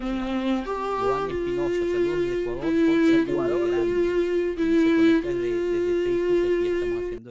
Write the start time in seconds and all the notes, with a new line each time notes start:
0.00 C4
0.65 G4
1.29 F4
2.62 E4
3.26 F4
4.57 E4
5.22 F4